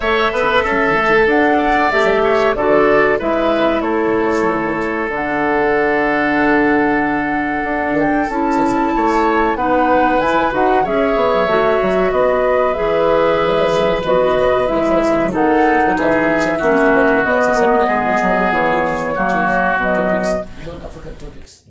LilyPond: <<
  \new Staff \with { instrumentName = "flute" } { \time 4/4 \tempo 4 = 94 e''2 fis''4 e''4 | d''4 e''4 cis''2 | fis''1~ | fis''8 g''8 a''2 fis''4 |
gis''8 fis''8 e''2 dis''4 | e''2 dis''4 e''4 | fis''4 e''2 dis''4~ | dis''4 cis''2 dis''4 | }
  \new Staff \with { instrumentName = "oboe" } { \time 4/4 cis''8 b'8 a'4. d''4 cis''8 | a'4 b'4 a'2~ | a'1~ | a'2 cis''4 b'4~ |
b'4 cis''2 b'4~ | b'1 | a'4 gis'4 fis'2 | gis'2 fis'2 | }
  \new Staff \with { instrumentName = "clarinet" } { \time 4/4 a'2. g'4 | fis'4 e'2. | d'1~ | d'4 e'2 dis'4 |
e'8 fis'8 gis'4 fis'2 | gis'2 fis'4 e'4 | dis'2 cis'4 b4~ | b2 ais4 fis4 | }
  \new Staff \with { instrumentName = "bassoon" } { \time 4/4 a8 b8 cis'8 a8 d'4 a4 | d4 gis4 a2 | d1 | d'4 cis'4 a4 b4 |
e'8 dis'8 cis'8 b8 a8 fis8 b4 | e2 b4 gis4 | dis4 e4 ais4 b8 ais8 | gis8 fis8 e4 fis4 b,4 | }
>>